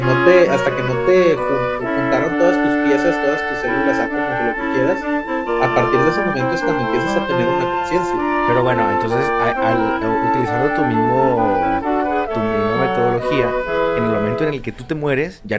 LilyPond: <<
  \new Staff \with { instrumentName = "flute" } { \time 4/4 \tempo 4 = 132 cis''2. d''4 | e''4 fis''2. | g''4 fis''8 g''8 a''2~ | a''4 g''2. |
a''2 ais''4 a''4 | g''2 a''4 fis''8 g''8 | a''4 g''4 fis''4 e''4 | fis''4 dis''4 e''2 | }
  \new Staff \with { instrumentName = "oboe" } { \time 4/4 gis'4 ais'8 b'8 cis''4 b'4 | a'1~ | a'1 | d''2 c''2~ |
c''2 d''4 a'4 | d''4 c''8 ais'8 a'2~ | a'4 b'4 a'8 b'8 cis''4~ | cis''4 b'2. | }
  \new Staff \with { instrumentName = "clarinet" } { \time 4/4 f'4 fis'2. | e'4 d'2. | e'4 d'4 e'4 d'8 e'8 | f'2 e'8 d'8 e'4 |
f'1~ | f'4 e'2 d'4~ | d'8 cis'8 d'8 e'8 fis'8 gis'8 a'4~ | a'4 fis'4 gis'2 | }
  \new Staff \with { instrumentName = "bassoon" } { \time 4/4 cis'4 fis8 gis8 ais8 fis8 b4 | cis'4 d'2. | cis'4 d'4 cis'4 d'8 c'8 | ais8 a8 ais8 g8 c'8 ais8 a8 g8 |
f4 f'4 d'4 c'4 | ais4 c'4 cis'4 d'4 | a4 b8 cis'8 d'4 a4 | fis4 b4 e2 | }
>>